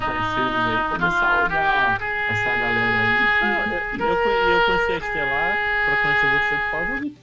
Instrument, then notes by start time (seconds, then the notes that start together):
oboe
0.00 D#4
0.99 F4
1.49 G4
2.00 G#4
3.99 A#4
5.00 G#4